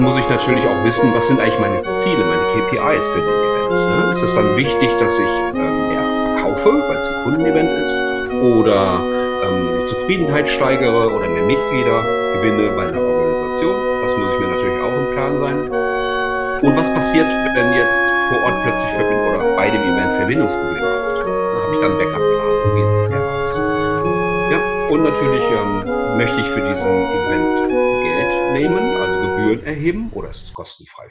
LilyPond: <<
  \new Staff \with { instrumentName = "oboe" } { \time 4/4 \tempo 4 = 65 cis''2 fis''4 dis''4 | f''8 dis''8 cis''4 dis''4 f''4 | fis''4 dis''2~ dis''8 e''16 fis''16 | e''2 dis''2~ |
dis''4 fis''4 gis''2~ | gis''4 fis''4 f''4 dis''4~ | dis''4 f''8 fis''8 gis''4 dis''4 | f''4 fis''4 gis''4 fis''4 | }
  \new Staff \with { instrumentName = "saxophone" } { \time 4/4 gis'4 ais'8 c''8 cis''4. c''8~ | c''4 ais'4 gis'2 | fis'1 | b'4 cis''4 b'2~ |
b'4 cis''4 dis''4 cis''4~ | cis''8 c''8 ais'4 gis'8 cis''4. | c''4 cis''2 b'8 ais'8 | gis'4 ais'4 b'4 ais'4 | }
  \new Staff \with { instrumentName = "horn" } { \time 4/4 f'2 ais'4 gis'4~ | gis'8 fis'8 f'4 dis'4 cis'4~ | cis'4 b2 cis'4 | gis'4 fis'2.~ |
fis'2. f'4 | dis'4 cis'8 dis'8 f'8 fis'16 gis'16 ais'4 | gis'1 | cis'4. fis'4 f'8 fis'4 | }
  \new Staff \with { instrumentName = "tuba" } { \time 4/4 cis'8 c'8 ais4 fis4 gis4 | f4 ais4 c'4 cis'4 | ais4 b2 ais4 | gis4 ais4 b2~ |
b4 ais4 c'4 cis'4 | fis8 gis8 ais8 c'8 cis'8 ais8 fis8 dis8 | gis8 gis,8 cis8 dis8 f8 fis8 gis8 ais8 | b8 cis'8 ais8 dis'8 b8 cis'8 fis4 | }
>>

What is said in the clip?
muss ich natürlich auch wissen, was sind eigentlich meine Ziele, meine KPIs für den Event. Ne? Ist es dann wichtig, dass ich ähm, mehr verkaufe, weil es ein Kundenevent ist, oder ähm, die Zufriedenheit steigere oder mehr Mitglieder gewinne bei einer Organisation? Das muss ich mir natürlich auch im Klaren sein. Und was passiert, wenn jetzt vor Ort plötzlich Verbind oder bei dem Event Verbindungsprobleme auftreten? Dann habe ich dann Backup-Plan und wie sieht der aus? Ja, und natürlich ähm, möchte ich für diesen Event Geld nehmen, also Gebühren erheben oder ist es kostenfrei